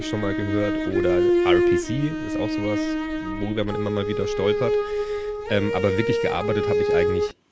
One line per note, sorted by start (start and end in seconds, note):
0.00 0.91 D#4
0.92 1.83 F4
1.83 3.64 D#4
3.68 5.45 G#4
5.45 6.36 A#4
6.38 7.29 G#4